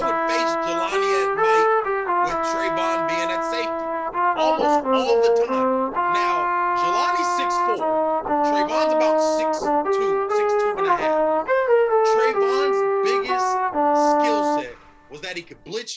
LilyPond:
\new Staff \with { instrumentName = "trombone" } { \time 4/4 \tempo 4 = 131 e'2 g'4 a'4 | g'8 f'8 e'2.~ | e'4 f'8 dis'8 d'8 c'8 ais4 | c'4 f'2.~ |
f'4 dis'4 d'4 dis'4~ | dis'4 d'8 g'4 gis'4 g'16 f'16 | dis'4 c''8 ais'8 a'4 g'4~ | g'4 fis'4 d'2 | }